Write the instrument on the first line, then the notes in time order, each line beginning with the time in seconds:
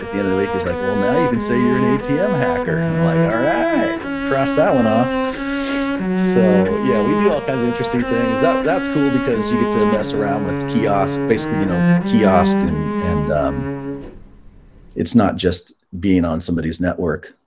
cello
0.00 A#3
0.67 B3
1.34 G#3
1.99 B3
2.66 E3
3.31 E4
4.02 C#4
4.67 C4
5.36 C#4
5.99 F#3
6.68 G#3
7.33 A#3
8.01 C4
8.65 C#4
9.33 G#3
10.01 C#3
11.35 D#3
11.69 F3
12.01 G3
12.68 G#3
13.34 C#3